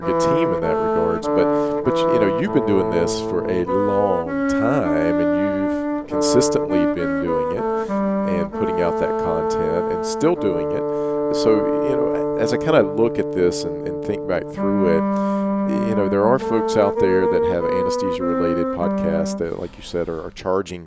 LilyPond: \new Staff \with { instrumentName = "bassoon" } { \time 4/4 \tempo 4 = 99 e4 a4 d4 e4 | a,2 b4 cis'4 | d'2 d4 d'8 cis'8 | b8 a8 g4 a2~ |
a4 d2.~ | d1 | g2. a4 | ais4 b4 c'4 g4 | }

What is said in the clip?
a good team in that regards. But, but, you know, you've been doing this for a long time and you've consistently been doing it and putting out that content and still doing it. So, you know, as I kind of look at this and, and think back through it, you know, there are folks out there that have anesthesia related podcasts that, like you said, are, are charging